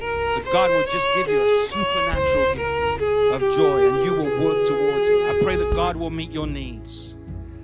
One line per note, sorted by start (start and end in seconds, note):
0.00 0.42 A#4
0.45 0.86 C5
0.86 1.26 C#5
1.26 1.68 G#4
1.71 2.13 C#5
2.13 2.55 C5
2.56 2.98 A#4
2.98 3.39 G#4
3.39 4.23 G4
4.24 5.91 G#4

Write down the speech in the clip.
That God will just give you a supernatural gift of joy and you will work towards it. I pray that God will meet your needs.